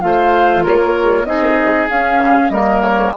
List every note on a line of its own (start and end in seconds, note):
0.00 0.65 A3
0.00 1.25 F4
0.00 0.63 C5
0.00 0.63 F5
0.63 1.26 A#3
0.63 1.26 A#4
0.63 1.25 C#5
1.25 1.88 C4
1.25 1.87 D#4
1.25 2.52 G#4
1.25 1.87 D#5
1.89 2.49 C#4
1.89 2.52 C#4
1.89 2.49 F5
2.49 3.12 G3
2.49 3.13 A#3
2.49 3.13 A#4
2.49 2.80 D#5
2.82 3.13 C#5